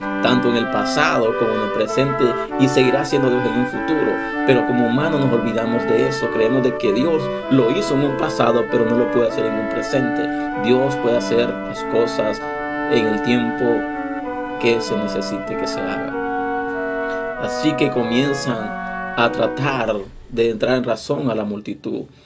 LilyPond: <<
  \new Staff \with { instrumentName = "flute" } { \time 4/4 \tempo 4 = 97 b'4 e''4 d''4 e''4 | fis''4 g''2 fis''4 | e''2 d''2 | e''4 c''4 d''4 e''4 |
fis''2 e''2 | fis''1 | e''2 fis''4 e''4 | dis''4 cis''2 b'4 | }
  \new Staff \with { instrumentName = "oboe" } { \time 4/4 g'2 b'4 e'4 | a'4 b'4 a'2 | b'4 a'2 b'4~ | b'4. a'4 gis'8 a'4~ |
a'4 b'2 a'4~ | a'2. b'4~ | b'4 a'8 g'8 fis'2~ | fis'4 gis'4 fis'2 | }
  \new Staff \with { instrumentName = "clarinet" } { \time 4/4 d'4 c'4 g'4 a'8 g'8 | fis'8 e'8 d'4 e'4 d'4~ | d'4 cis'4 fis'4 g'8 fis'8 | e'2 d'4 e'4 |
d'2. cis'4 | d'1~ | d'4 cis'2. | b4. ais16 gis16 ais4 dis'4 | }
  \new Staff \with { instrumentName = "bassoon" } { \time 4/4 g4 c'4 b4 a4 | d'8 cis'8 b4 cis'4 d'4 | g4 a4 d4 g4 | gis4 a4 b4 cis'4 |
d'4 b4 g4 a4 | d2 d'8 cis'8 b8 a8 | g4 a4 ais2 | b4 e4 fis4 b,4 | }
>>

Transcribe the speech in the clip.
tanto en el pasado como en el presente y seguirá siendo Dios en un futuro. Pero como humanos nos olvidamos de eso, creemos de que Dios lo hizo en un pasado, pero no lo puede hacer en un presente. Dios puede hacer las cosas en el tiempo que se necesite que se haga. Así que comienzan a tratar de entrar en razón a la multitud.